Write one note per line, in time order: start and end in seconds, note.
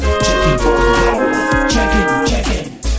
0.00 0.57 G#3
0.00 0.31 G#4
0.00 0.58 C5
0.00 0.58 D#5
0.31 0.59 F#4
0.58 1.16 A#3
0.58 1.16 F4
0.58 1.15 A#4
0.58 1.15 C#5
1.16 1.45 C4
1.16 2.01 D#4
1.16 1.73 G#4
1.16 1.73 C5
1.45 1.73 C#4
1.73 2.01 D#4
1.73 2.30 G4
1.73 2.30 A#4
2.01 2.29 D#3
2.01 2.30 C#4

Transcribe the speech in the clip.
check-in con Mauro. Check-in, check-in,